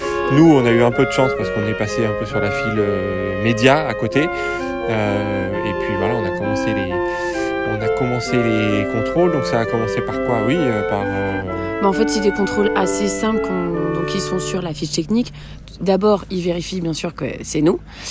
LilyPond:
<<
  \new Staff \with { instrumentName = "trumpet" } { \time 4/4 \tempo 4 = 131 cis''4 fis''4 f''4 dis''4~ | dis''4 f''4 dis''2~ | dis''4 f''4 g''2 | a''2 g''4 a''4 |
g''4 f''2 e''4 | d''2 e''4 fis''4 | g''4 e''4 fis''2 | e''2 d''2 | }
  \new Staff \with { instrumentName = "horn" } { \time 4/4 gis'4 ais'8 c''8 cis''2 | c''4 cis''4 c''2~ | c''4. gis'8 cis''4 c''4~ | c''1~ |
c''2 d''4. c''8~ | c''4 b'4 c''2 | b'4 a'2 b'4~ | b'4 a'2. | }
  \new Staff \with { instrumentName = "clarinet" } { \time 4/4 f'4 fis'4 gis'4 ais'4 | gis'1~ | gis'4 f'2 e'4 | f'2 e'4 f'4 |
g'4 a'4 g'2 | a'4 g'2 a'4 | d'4 e'4 d'2~ | d'4 cis'4 fis'2 | }
  \new Staff \with { instrumentName = "tuba" } { \time 4/4 cis'8 c'8 ais4 gis4 fis4 | gis4 cis4 gis2~ | gis4 cis'4 c'8 ais8 c'4 | f8 g8 a8 f8 c'4 f'4 |
e'4 a4 b4 c'4 | f4 g4 c'4 b8 a8 | b4 cis'4 d'8 cis'8 b8 a8 | g4 a4 d2 | }
>>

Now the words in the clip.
Nous, on a eu un peu de chance parce qu'on est passé un peu sur la file euh, média à côté. Euh, et puis voilà, on a commencé les, on a commencé les contrôles. Donc ça a commencé par quoi? Oui, euh, par euh, Bah, en fait, c'est des contrôles assez simples, donc ils sont sur la fiche technique. D'abord, ils vérifient bien sûr que c'est nous,